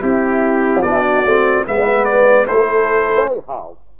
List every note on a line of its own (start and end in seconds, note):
0.00 0.83 C4
0.00 0.82 E4
0.00 0.83 E4
0.00 0.82 G4
0.82 1.24 B3
0.82 1.26 D4
0.82 1.65 F#4
0.82 1.64 D5
1.24 1.65 A3
1.24 1.66 C4
1.65 2.48 G#3
1.65 2.46 B3
1.65 2.47 B4
1.65 2.04 E5
2.04 2.45 D5
2.46 3.28 A3
2.46 3.28 E4
2.46 3.28 A4
2.46 3.28 C5